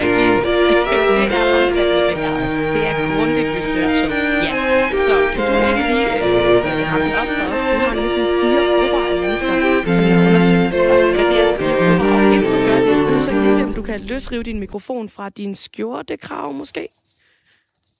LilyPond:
<<
  \new Staff \with { instrumentName = "violin" } { \time 4/4 \tempo 4 = 140 ais'4 d''4 e''4 f''4 | d''4 g''2.~ | g''4 f''8 g''4 gis''4 g''8~ | g''8 f''2 d''4 g''8~ |
g''4. a''4 ais''4.~ | ais''4. g''4. f''4~ | f''4 c''4 d''4 c''4 | ais'4 a'2 g'4 | }
  \new Staff \with { instrumentName = "violin" } { \time 4/4 f'4 ais'2 c''4 | ais'1~ | ais'2~ ais'8 c''4 g'8~ | g'8 c''4 ais'2~ ais'8~ |
ais'4. c''4 d''4.~ | d''2 c''8 g'8 a'4~ | a'4 c''4 ais'8 a'8 g'4~ | g'2 fis'4 d'4 | }
  \new Staff \with { instrumentName = "viola" } { \time 4/4 d'4 f'4 g'4 f'4~ | f'4 dis'2.~ | dis'1~ | dis'4. d'8 dis'8 f'4 dis'8~ |
dis'2~ dis'8 f'4.~ | f'2 e'4 c'4~ | c'4 f'2 dis'4 | d'4 dis'4 d'8 c'8 ais4 | }
  \new Staff \with { instrumentName = "cello" } { \time 4/4 ais,4 ais4 a8 g8 a4 | ais4 dis2.~ | dis8 dis'4 d'4 c'4 ais8~ | ais8 gis4 ais4 ais,4 dis8~ |
dis8 dis'8 d'8 c'4 ais4.~ | ais2 c'4 f4~ | f4 a4 ais4 dis8 f8 | g4 c4 d4 g4 | }
>>